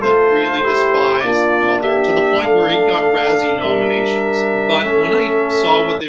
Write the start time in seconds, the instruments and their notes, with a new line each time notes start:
0.00 tuba A3, trombone F4, horn A4, trumpet C5
0.62 trombone E4, horn G4
1.19 tuba A#3, trombone D4, horn F4, trumpet D5
1.80 horn G4, trumpet E5
2.41 tuba A3, horn A4, trumpet F5
3.59 tuba G3, horn A#4, trumpet E5
4.82 tuba A3, trombone C#4, horn A4